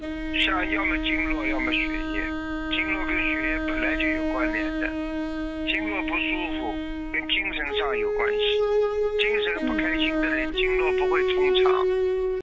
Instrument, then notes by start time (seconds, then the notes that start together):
viola
0.00 D#4
7.66 G#4
9.55 D#4
10.53 F#4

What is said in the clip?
像要么经络，要么血液，经络跟血液本来就有关联的，经络不舒服跟精神上有关系，精神不嗯开心的人，经络不会通畅。